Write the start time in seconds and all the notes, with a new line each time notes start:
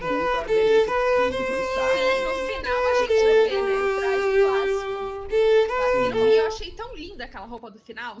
0.00 B4
0.47 A4
0.87 B4
1.31 C5
2.64 B4
3.08 A4
3.50 G4
5.30 A4
5.68 B4
6.13 A4